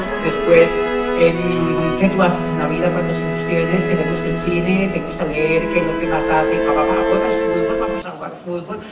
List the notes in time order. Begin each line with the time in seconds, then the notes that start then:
0.00 G#3 B3 G#4 E5
0.35 A3
0.69 B3
1.33 B2 F#4 D#5
2.02 E3 G#4 E5
5.33 G#3 E4 B4
6.02 A3 A4 C5